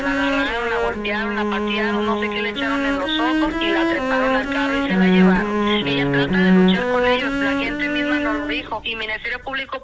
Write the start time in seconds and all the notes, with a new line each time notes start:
0.00 C#4
0.46 A#3
0.93 G#3
2.55 C#4
3.03 D#4
3.51 E4
3.96 C4
4.44 C#4
4.89 F#3
5.37 G#3
5.81 C#3
6.29 F#3
6.75 B3
7.19 C#4
7.67 D4